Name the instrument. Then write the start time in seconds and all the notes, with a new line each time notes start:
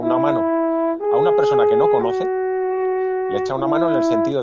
horn
0.01 E4
0.99 G#4
2.00 F#4
3.56 E4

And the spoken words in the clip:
una mano a una persona que no conoce le echa una mano en el sentido